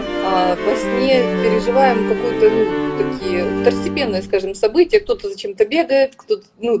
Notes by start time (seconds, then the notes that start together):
0.00 A#3 D4 F4 D5
0.29 E4
0.55 A3 D#4 F#4 C5
0.82 G3 G4
1.09 F#3 D4 A4 D5
1.35 C5
1.62 G3 G4 A#4
2.15 C3 D#4 A4
2.65 D3 D4 F#4
2.93 C4
3.18 G2 A#3 D4 G4